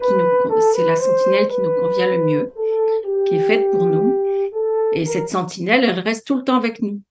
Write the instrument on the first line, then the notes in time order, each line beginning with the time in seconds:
horn
0.00 B4
0.49 A4
0.73 B4
0.99 C5
1.49 B4
2.55 A4
3.03 G4
4.52 A4
5.05 A#4